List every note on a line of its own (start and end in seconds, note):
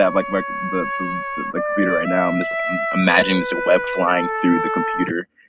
0.00 1.53 C#5
1.55 2.03 D5
2.03 3.05 E5
3.06 4.06 B4
4.06 5.08 A4